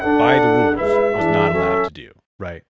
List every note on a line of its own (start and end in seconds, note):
0.00 0.75 D4
0.00 0.79 D4
0.00 0.77 A4
0.00 0.76 F#5
0.75 1.17 G#3
0.75 1.12 E4
0.75 1.15 B4
0.75 1.88 E5
1.16 1.51 E3
1.16 1.53 D4
1.16 1.53 G#4
1.51 1.88 F#3
1.51 1.88 C#4
1.51 1.88 A4